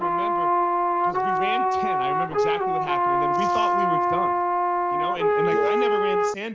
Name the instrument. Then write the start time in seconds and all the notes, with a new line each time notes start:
trombone
0.00 F4
1.14 F#4
2.33 G#4
2.59 F#4
2.87 F4
5.20 G#4